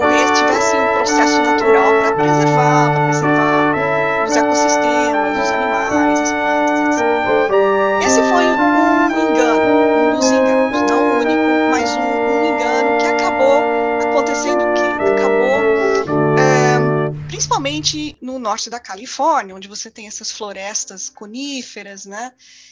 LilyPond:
<<
  \new Staff \with { instrumentName = "trumpet" } { \time 4/4 \tempo 4 = 112 d''4 e''4 fis''4 e''4 | fis''2 d''4 e''4 | fis''4. g''4. fis''4~ | fis''4 g''4 ais''4 a''4~ |
a''4 g''2 gis''4~ | gis''4 g''4 f''2~ | f''2. d''4 | e''2 d''2 | }
  \new Staff \with { instrumentName = "horn" } { \time 4/4 a'1~ | a'1~ | a'1~ | a'4 ais'8 c''8 d''4 dis''4 |
f''4 ais'2 c''4 | ais'1~ | ais'2. f'4 | ais'4 a'8 g'8 fis'2 | }
  \new Staff \with { instrumentName = "trombone" } { \time 4/4 fis'4 e'4 d'4 cis'4 | d'2 fis'4 e'4 | d'2 e'4 d'4~ | d'2 g'2 |
f'4 dis'2. | f'4 dis'4 d'2~ | d'1~ | d'4 cis'4 a2 | }
  \new Staff \with { instrumentName = "tuba" } { \time 4/4 d'4 cis'4 d'4 a4 | d2 d'4 cis'4 | d'2 cis'4 d'4~ | d'4 ais8 a8 g4 c'4 |
d'4 dis'4 d'4 c'4 | d'4 dis'4 ais2~ | ais1 | g4 a4 d2 | }
>>